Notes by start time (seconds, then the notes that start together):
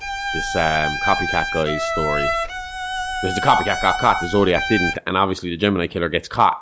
0.00 G5
1.65 E5
2.48 F#5
4.53 G5